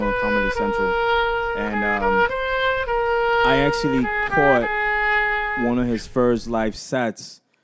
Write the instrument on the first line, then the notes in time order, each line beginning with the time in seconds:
oboe
0.00 B4
0.55 A#4
1.71 G#4
2.01 A#4
2.29 C5
2.86 A#4
4.02 G#4
4.30 G4
4.61 G#4